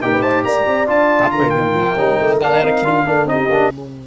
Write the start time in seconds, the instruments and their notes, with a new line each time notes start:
0.00 tuba D#4, trombone G4, horn A#4, trumpet G5
0.12 horn B4
0.21 horn C5, trumpet A5
0.44 tuba A#3, horn D5, trumpet A#5
0.67 tuba C4
0.86 tuba D4, trombone F4, trumpet A5
1.31 tuba D3, horn A#4, trumpet A#5
1.49 tuba D#3, trumpet G5
1.74 tuba F3
1.96 tuba G3, trombone D#4
2.20 tuba A3
2.41 tuba A#3, trombone D4, trumpet F5
2.62 tuba C4, trombone D#4
2.83 tuba D4, trombone F4
3.06 tuba A#3, trombone D4, horn A4
3.24 tuba C4, trombone D#4, trumpet D#5
3.30 horn G4
3.49 tuba A#3, trombone D4